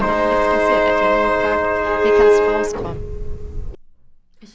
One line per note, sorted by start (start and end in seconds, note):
0.00 2.75 G#3
0.00 2.73 D#4
0.00 2.73 C5
0.00 1.83 C5
1.83 2.74 G#4